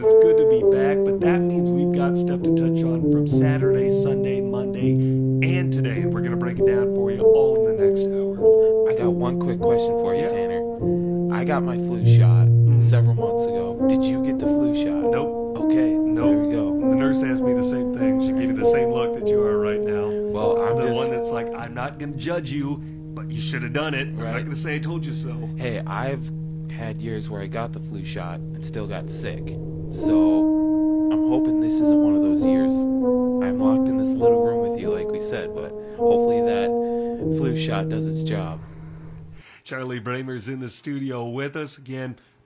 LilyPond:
\new Staff \with { instrumentName = "tuba" } { \time 4/4 \tempo 4 = 50 a8 g8 f4 e8 d16 c16 g4 | c4 f8 g8 a8 g8 a8 f8 | ais4 f4 ais,4 ais8 c'8 | d'8 ais8 dis'8 d'8 c'8 b8 c'8 ais8 |
gis4 ais4 dis2~ | dis1~ | dis4 dis'4. d'8 c'8 b8 | c'8 ais8 gis4 ais4 dis4 | }